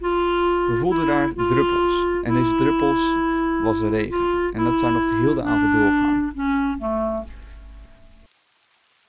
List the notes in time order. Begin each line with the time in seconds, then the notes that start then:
0.00 F4
0.87 E4
1.35 F4
2.25 E4
4.08 F4
4.54 E4
5.41 D4
6.34 C#4
6.78 A3